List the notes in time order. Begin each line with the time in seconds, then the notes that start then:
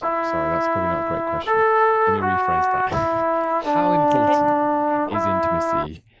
0.02 E4
1.46 A4
2.21 F#4
2.91 E4
3.64 D4
5.13 E4